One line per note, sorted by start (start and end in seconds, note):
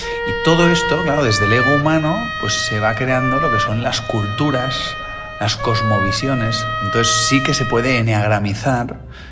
0.01 1.24 A#4
1.24 1.83 D5
1.83 3.07 D#5
3.08 3.70 D5
3.70 5.55 D#5
5.57 6.19 C#5
6.19 8.03 D#5